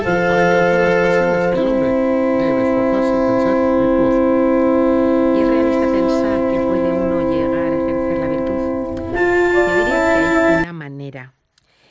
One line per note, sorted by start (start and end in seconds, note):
0.00 1.53 F3
0.00 1.52 A4
0.00 9.52 C5
0.00 1.55 F5
1.53 9.12 C4
1.53 9.14 E4
1.53 9.14 G5
9.12 9.87 F4
9.12 9.89 F4
9.12 10.64 A5
9.52 9.90 D5
9.87 10.62 C#4
9.87 10.64 E4
9.87 10.64 E5